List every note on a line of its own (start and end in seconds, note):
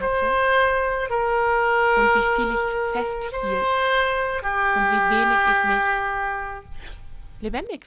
0.00 1.10 C5
1.10 3.32 A#4
3.32 4.42 C5
4.42 6.64 G4